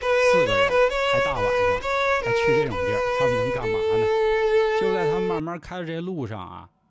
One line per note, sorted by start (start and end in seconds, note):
0.01 0.46 B4
0.46 0.68 C#5
0.68 0.89 B4
0.89 1.34 C#5
1.35 1.80 B4
1.82 2.22 C#5
2.22 2.66 A#4
2.70 3.60 B4
3.62 5.40 A4